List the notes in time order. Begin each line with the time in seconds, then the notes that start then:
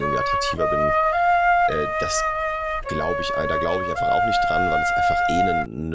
0.00 C#5
0.57 D#5
1.12 F5
1.68 D#5
2.84 C#5
3.95 F5